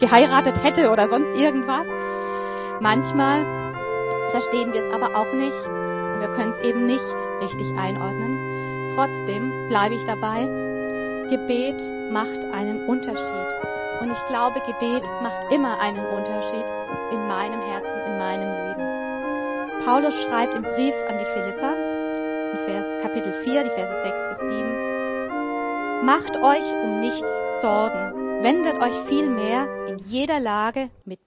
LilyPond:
<<
  \new Staff \with { instrumentName = "trumpet" } { \time 4/4 \tempo 4 = 64 g''8 f''8 d''2 c''4 | f''4 e''4 d''2 | c''2. dis''4 | fis''2 f''8 fis''8 gis''4 |
ais''4 gis''2 g''4 | gis''4 g''4 f''4 g''4~ | g''4 f''4 dis''4 f''4 | g''4 f''4 dis''4 d''4 | }
  \new Staff \with { instrumentName = "horn" } { \time 4/4 c''2 b'4 g'4 | c''2. b'4 | g'2. gis'4~ | gis'2. cis''4~ |
cis''4 c''4 ais'2 | c''4 ais'8 c''8 d''4 dis''4~ | dis''4 d''4 c''4 ais'8 gis'8 | g'4 c''8 d''8 g'8 a'8 b'4 | }
  \new Staff \with { instrumentName = "trombone" } { \time 4/4 a'4 g'4 f'4 e'4 | f'4 g'4 a'4 g'8 f'8 | dis'1~ | dis'2 cis'8 dis'8 f'4 |
fis'8 f'8 dis'4 f'4 dis'4~ | dis'8 f'8 g'8 gis'8 ais'2~ | ais'4. gis'8 g'4 f'4 | dis'4. d'8 dis'8 f'8 g'4 | }
  \new Staff \with { instrumentName = "tuba" } { \time 4/4 f4 g2 c4 | a4 g4 f4 g4 | c2. c'4~ | c'2 cis'2 |
fis4 gis4 cis'2 | c'8 d'8 dis'4 ais4 dis'4~ | dis'4 ais4 c'4 d'4 | dis'4 a8 b8 c'4 g4 | }
>>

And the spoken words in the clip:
geheiratet hätte oder sonst irgendwas. Manchmal verstehen wir es aber auch nicht und wir können es eben nicht richtig einordnen. Trotzdem bleibe ich dabei, Gebet macht einen Unterschied. Und ich glaube, Gebet macht immer einen Unterschied in meinem Herzen, in meinem Leben. Paulus schreibt im Brief an die Philipper, in Vers, Kapitel 4, die Verse 6 bis 7, Macht euch um nichts Sorgen, wendet euch vielmehr in jeder Lage mit